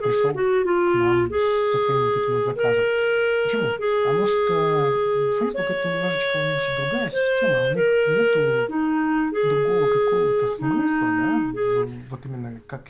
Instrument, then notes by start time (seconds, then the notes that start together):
clarinet
0.00 G#4
0.34 F#4
0.64 F4
1.29 G#4
2.56 A#4
3.78 G#4
5.53 C#5
7.12 C5
7.75 A#4
8.68 D#4
9.31 G#4
10.58 D#4
11.53 G#4